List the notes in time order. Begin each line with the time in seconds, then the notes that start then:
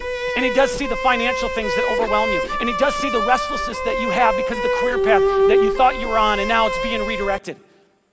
0.00 B4
0.82 C5
1.62 B4
2.06 C5
2.47 D5
3.72 C5
4.51 B4
4.92 G4
5.75 C5